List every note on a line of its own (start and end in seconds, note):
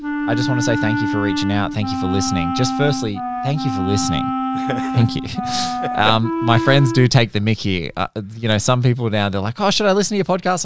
0.00 1.76 D4
1.78 3.10 C4
3.10 3.52 B3
3.52 5.29 C4
5.31 6.19 B3
6.19 7.07 E4